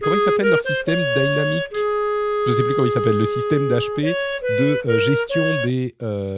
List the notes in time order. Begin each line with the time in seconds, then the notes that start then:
0.01 G#4
0.41 A#4
0.64 C5
0.86 C#5
1.71 G#4
4.02 C#5
4.42 B4
4.85 A#4
5.29 C#5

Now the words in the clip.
Comment il s'appelle leur système dynamique? Je ne sais plus comment il s'appelle. Le système d'HP de euh, gestion des